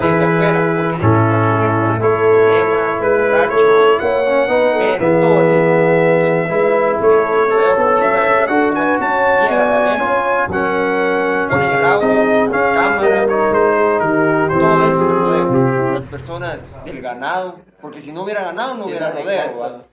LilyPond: <<
  \new Staff \with { instrumentName = "trumpet" } { \time 4/4 \tempo 4 = 120 b'2 a'2 | cis''2 b'4 cis''4 | fis''2 e''2~ | e''2 cis''4. a'8 |
e''4 fis''8 gis''8 a''4 gis''4~ | gis''4 fis''2 f''4 | dis''4 f''4 dis''8 cis''8 c''4 | ais'4 c''4 gis'4 g'4 | }
  \new Staff \with { instrumentName = "horn" } { \time 4/4 gis'2 e'2 | a'2 b'4 a'4 | cis''4 b'8 a'8 gis'2~ | gis'4 b'4 a'4 cis''4~ |
cis''4 a'8 b'8 cis''4 d''4 | cis''4 ais'2 gis'4~ | gis'2 ais'4. gis'8 | g'2~ g'8 f'4 e'8 | }
  \new Staff \with { instrumentName = "trombone" } { \time 4/4 e'2 cis'2 | e'1~ | e'8 cis'8 dis'4 b2~ | b4 e'2 a'4~ |
a'4 fis'2. | f'4 cis'2. | dis'4 cis'4 ais8 dis'4.~ | dis'4 c'2. | }
  \new Staff \with { instrumentName = "tuba" } { \time 4/4 e2 a,2 | a2 gis4 a4 | ais4 b4 e2~ | e4 gis4 a4. b8 |
cis'4 d'4 cis'4 b4 | cis'4 fis2 cis4 | c'4 cis'4 g4 gis4 | dis4 e4 f4 c4 | }
>>